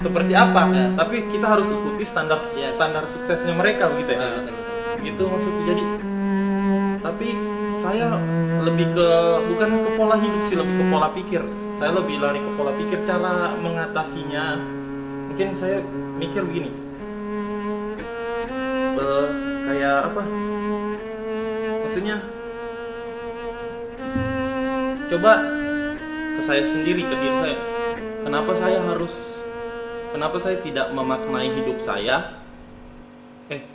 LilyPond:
\new Staff \with { instrumentName = "cello" } { \time 4/4 \tempo 4 = 60 fis4 gis4 ais4 b4~ | b8 ais8 gis4 g4 gis4 | e4 a4 gis8 fis8 gis4~ | gis2 cis2~ |
cis4 gis4 ais8 c'8 cis'4 | gis4 a4 ais2 | c'4 d'4 dis'4 c'8 ais8 | a4 ais2 a4 | }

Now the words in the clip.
seperti apa. Ya. Tapi kita harus ikuti standar Yes. standar suksesnya mereka begitu ya. Betul, betul, betul. Begitu maksudku. Jadi, tapi saya lebih ke bukan ke pola hidup sih, lebih ke pola pikir. Saya lebih lari ke pola pikir cara mengatasinya. Mungkin saya mikir begini. eh kayak apa? Maksudnya coba ke saya sendiri, ke diri saya. Kenapa saya harus kenapa saya tidak memaknai hidup saya? Eh,